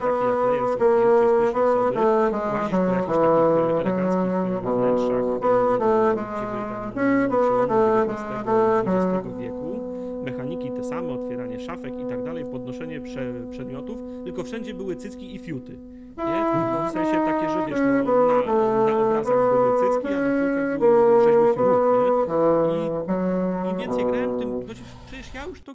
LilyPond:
\new Staff \with { instrumentName = "bassoon" } { \time 4/4 \tempo 4 = 78 b4 ais4 b8 a8 gis8 fis8 | e4 fis4 b,4 b8 a8 | gis4 cis'8 b8 a8 gis8 a8 fis8 | b1~ |
b1~ | b4 e'4 dis'4 cis'8 b8 | a4 b4 cis'4 ais4 | b4 e4 fis4 b,4 | }